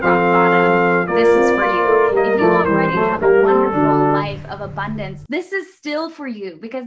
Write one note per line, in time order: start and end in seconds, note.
0.00 1.08 F3
0.00 1.06 C4
0.00 1.07 A4
0.00 1.07 F5
1.07 1.59 A#3
1.07 1.34 A#3
1.07 1.60 F4
1.07 2.13 D5
1.35 1.61 C4
1.59 1.85 A#3
1.59 2.12 F4
1.59 2.92 A#4
1.85 2.11 A3
2.11 2.37 G3
2.11 2.38 A#3
2.11 2.38 D#5
2.38 2.64 F3
2.38 2.65 A3
2.38 2.64 D5
2.64 2.91 E3
2.64 2.91 G3
2.64 3.18 C5
2.92 3.18 F#3
2.92 3.19 A3
2.92 3.21 A4
3.19 3.73 G3
3.19 3.45 A#3
3.19 3.73 G4
3.19 3.46 A#4
3.46 3.71 C4
3.46 4.26 A4
3.71 4.26 D3
3.71 4.25 D4
3.71 4.26 F#4